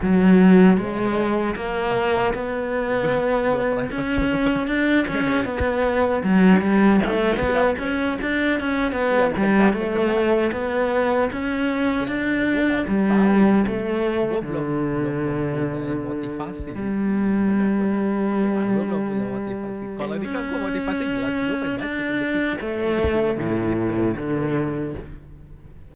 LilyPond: \new Staff \with { instrumentName = "cello" } { \time 4/4 \tempo 4 = 77 fis4 gis4 ais4 b4~ | b4 cis'4 d'8 cis'8 b4 | fis8 g8 a8 b8 cis'8 d'8 cis'8 b8 | g8 a4 b4 cis'4 d'8~ |
d'8 g4 a4 d4.~ | d4. g2~ g8~ | g2 cis'2 | d'4 a4 a,4 d4 | }